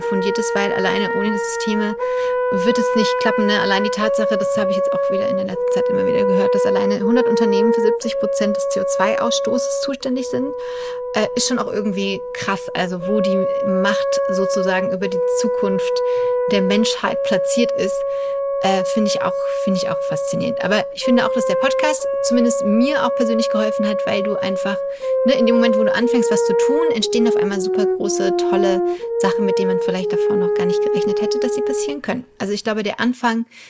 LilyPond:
\new Staff \with { instrumentName = "horn" } { \time 4/4 \tempo 4 = 60 ais'2 b'2 | cis''4. b'4. ais'4 | cis''2 b'2~ | b'4 cis''2 b'4~ |
b'4 cis''2.~ | cis''4 c''4 cis''2~ | cis''4 c''4 ais'4 gis'8 fis'8 | f'4 ais'4 gis'2 | }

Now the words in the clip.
fundiert ist, weil alleine ohne die Systeme wird es nicht klappen. Ne? Allein die Tatsache, das habe ich jetzt auch wieder in der letzten Zeit immer wieder gehört, dass alleine 100 Unternehmen für 70 Prozent des CO2-Ausstoßes zuständig sind, äh, ist schon auch irgendwie krass. Also wo die Macht sozusagen über die Zukunft der Menschheit platziert ist äh, finde ich auch finde ich auch faszinierend. Aber ich finde auch, dass der Podcast zumindest mir auch persönlich geholfen hat, weil du einfach ne, in dem Moment, wo du anfängst, was zu tun, entstehen auf einmal super große, tolle Sachen, mit denen man vielleicht davor noch gar nicht gerechnet hätte, dass sie passieren können. Also ich glaube, der Anfang